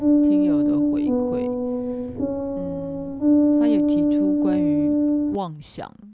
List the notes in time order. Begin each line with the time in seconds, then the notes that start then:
0.00 D4
1.06 B3
2.18 C#4
3.19 D4